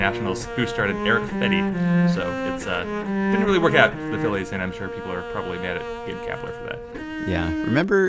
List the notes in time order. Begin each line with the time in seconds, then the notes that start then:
0.00 A#2
0.42 A#3
0.84 G#3
1.31 G3
1.73 F3
2.17 C4
2.62 A#3
2.83 G#3
3.05 G3
3.49 G#3
3.92 D#3
4.34 A#3
6.97 D#4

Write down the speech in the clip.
Nationals, who started Eric Fedde. So it's uh didn't really work out for the Phillies, and I'm sure people are probably mad at Gabe Kapler for that. Yeah. Remember